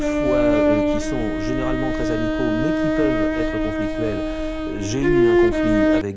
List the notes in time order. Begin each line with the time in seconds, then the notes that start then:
0.00 D4
1.00 D#4
5.01 F4
5.51 D#4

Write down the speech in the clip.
fois, euh, qui sont généralement très amicaux, mais qui peuvent être conflictuels. J'ai eu un conflit avec